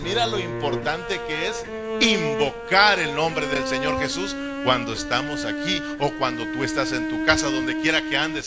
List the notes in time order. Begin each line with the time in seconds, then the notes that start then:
0.01 A#2
0.83 A#3
1.66 A3
2.46 A#3
3.30 C4
4.09 C#4
4.95 D4
5.98 D#4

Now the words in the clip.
Mira lo importante que es invocar el nombre del Señor Jesús cuando estamos aquí o cuando tú estás en tu casa, donde quiera que andes,